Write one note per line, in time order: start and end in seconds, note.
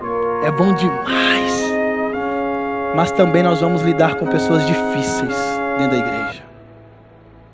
0.00 1.05 A#3
0.00 0.53 F4
0.00 1.06 A#4
0.00 1.07 C#5
0.54 1.06 F#4
1.05 2.11 C4
1.05 1.59 F4
1.05 6.32 G#4
1.05 2.12 D#5
1.59 2.12 D#4
2.12 4.22 C#4
2.12 4.23 F5
4.22 5.27 C4
4.22 5.26 D#4
4.22 5.29 F#5
5.26 6.31 C#4
5.26 6.32 C#4
5.26 6.32 F5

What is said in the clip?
é bom demais. Mas também nós vamos lidar com pessoas difíceis dentro da igreja.